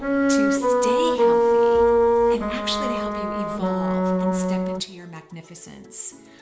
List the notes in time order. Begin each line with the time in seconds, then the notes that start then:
0.00 C#4
0.61 B3
1.16 A#3
2.39 G#3
3.60 F#3